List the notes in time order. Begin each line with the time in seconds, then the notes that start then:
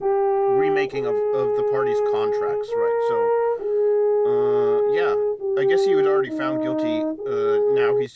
0.00 G4
0.92 G#4
2.68 A#4
3.59 G#4
5.39 G4
6.26 D#4
7.18 G#4